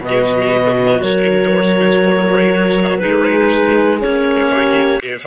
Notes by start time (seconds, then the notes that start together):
0.00 B2 F#4 B4 D#5
1.01 F#3 A#4 C#5
2.98 G#3 D#4 G#4 B4
3.99 A#3 C#4 C#5
4.53 G4